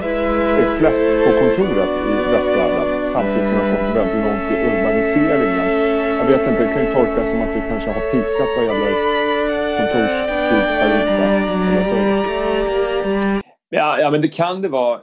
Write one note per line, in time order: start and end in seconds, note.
0.00 0.79 G#3
0.00 1.60 E4
0.00 0.78 B4
0.00 0.80 E5
0.78 1.59 A3
0.78 1.57 A4
0.78 1.60 C5
1.59 3.16 B3
1.59 3.96 D4
1.59 3.17 F#4
1.59 3.17 D5
3.16 3.95 G3
3.16 3.97 B4
3.16 8.30 E5
3.96 8.71 A3
3.96 7.91 C#4
3.96 7.88 A4
7.88 10.28 A4
7.88 8.67 C#5
8.33 8.69 A#5
8.68 9.89 D4
8.68 13.41 D5
8.68 9.48 B5
9.49 10.27 F#5
9.90 10.28 C4
10.27 10.67 B3
10.27 11.84 D4
10.27 11.05 G5
10.67 11.07 A3
11.05 11.47 G3
11.05 13.41 A#5
11.47 11.84 F#3
11.84 12.24 G3
11.84 13.41 G4
12.26 12.66 A3
12.66 13.03 A#3
13.03 13.41 G3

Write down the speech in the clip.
är flest på kontoret i västvärlden samtidigt som vi har kommit väldigt långt i urbaniseringen. Jag vet inte, det kan ju tolkas som att vi kanske har pikat vad gäller kontorspris per yta. Eller vad säger du? Ja, ja men det kan det vara.